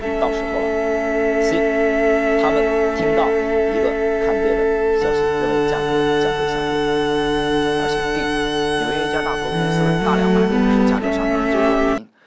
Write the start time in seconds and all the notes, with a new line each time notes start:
0.00 A3 C#4 A4 E5
4.99 D3 D4 F#5
9.51 E3
10.00 F#3 A3
10.47 G3 B3
11.00 A3 C#4 E5
11.50 G4